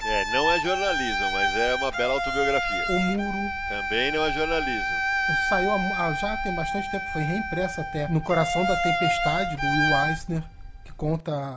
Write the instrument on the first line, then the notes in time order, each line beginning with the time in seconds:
violin
0.00 A5
0.64 G5
1.92 F5
3.17 G5
8.29 F5
9.57 G5